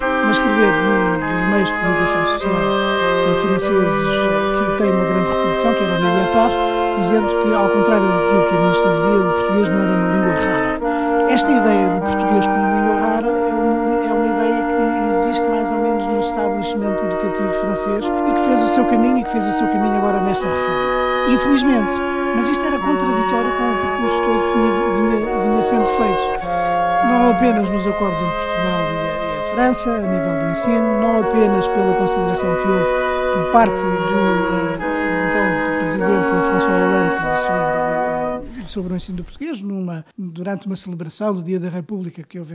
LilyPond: <<
  \new Staff \with { instrumentName = "flute" } { \time 4/4 \tempo 4 = 50 c''4. d''8 dis''4 d''4 | dis''4 f''4 d''2 | dis''4 f''4 g''4 f''4~ | f''2 dis''4 f''4 |
fis''4 gis''2 ais''8 gis''8~ | gis''4 fis''4 f''4 dis''4~ | dis''4 e''4 fis''4 dis''4 | cis''4 b'4 cis''4 dis''4 | }
  \new Staff \with { instrumentName = "oboe" } { \time 4/4 g'4 gis'4 c''4 b'4 | c''2 ais'2~ | ais'8 a'8 ais'2.~ | ais'1~ |
ais'4 dis''4 cis''2~ | cis''4. c''8 cis''4 c''4~ | c''4 cis''2 b'4 | ais'4 gis'4 fis'2 | }
  \new Staff \with { instrumentName = "clarinet" } { \time 4/4 dis'4. f'8 g'2~ | g'4 f'2. | dis'4 d'4 dis'4 d'4~ | d'2 fis'4 f'4 |
dis'8 fis'4. f'4 fis'4 | f'4 fis'4 gis'2~ | gis'2 fis'2~ | fis'8 e'8 dis'4 cis'4 b4 | }
  \new Staff \with { instrumentName = "bassoon" } { \time 4/4 c'8 ais8 gis4 g8 f8 g4 | c'4 a4 ais2 | c'4 ais8 gis8 g8 gis8 ais4~ | ais2 dis'4 d'4 |
dis'4 b4 cis'4 fis8 gis8 | ais4 dis4 f8 fis8 gis4~ | gis4 cis'8 b8 ais4 b4 | fis4 gis4 ais4 b4 | }
>>